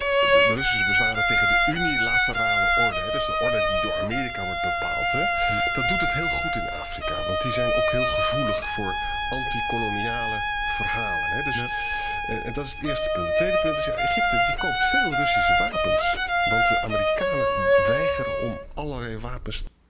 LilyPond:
\new Staff \with { instrumentName = "violin" } { \time 4/4 \tempo 4 = 103 cis''4 fis''4 f''4 fis''4 | f''4 dis''2 f''4~ | f''1 | dis''2~ dis''8. gis''4~ gis''16~ |
gis''1~ | gis''2 dis''2 | f''4 fis''4 f''4 dis''8 f''16 fis''16 | f''4 dis''8 cis''2~ cis''8 | }